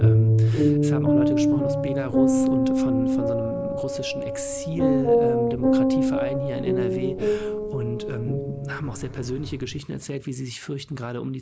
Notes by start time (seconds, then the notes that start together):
0.00 A2
0.56 D3
1.04 D4
1.57 C#4
2.12 C4
3.18 C#4
4.79 C4
5.04 A#3
5.62 C4
6.11 C#4
6.64 F#3
7.20 G#3
8.26 C#3